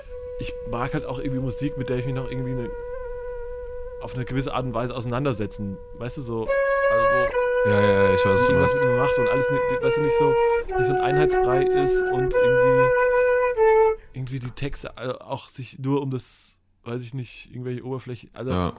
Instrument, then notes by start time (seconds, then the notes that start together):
flute
0.00 B4
6.46 C#5
7.32 B4
9.81 A#4
10.67 F#4
12.32 B4
13.56 A4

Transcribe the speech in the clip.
ich mag halt auch irgendwie Musik, mit der ich mich noch irgendwie eine auf eine gewisse Art und Weise auseinandersetzen. Weißt du, so, also wo ja, ja, ich weiß, was du irgendwas meinst. mit mir macht und alles, weißt du, nicht so, nicht so ein Einheitsbrei ist und irgendwie, irgendwie die Texte auch sich nur um das, weiß ich nicht, irgendwelche Oberfläche, also ja,